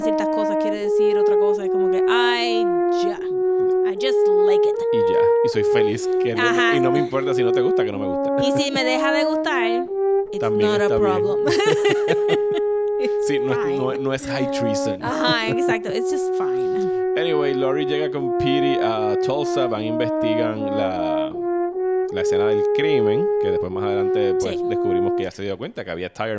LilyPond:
\new Staff \with { instrumentName = "horn" } { \time 4/4 \tempo 4 = 76 dis'4 gis'4 fis'4 f'4 | fis'4 gis'4 ais'4 gis'8 fis'8 | f'4 fis'4 cis'4 dis'4 | f'8 g'8 gis'2.~ |
gis'2 cis'4 dis'8 f'8 | fis'2. f'4 | fis'8 f'8 dis'4 cis'8 dis'8 f'8 fis'8 | gis'2 fis'4 f'4 | }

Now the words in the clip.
ciertas cosas quiere decir otra cosa, es como que ay ya. I just like it. Y ya. Y soy feliz queriendo. Y no me importa si no te gusta, que no me gusta. Y si me deja de gustar, it's También not a problem. Sí, no es, no, no es high treason. Ajá, exacto. It's just fine. Anyway, Lori llega con Petey a Tulsa, van, investigan la, la escena del crimen, que después más adelante pues Sí. descubrimos que ya se dio cuenta que había tire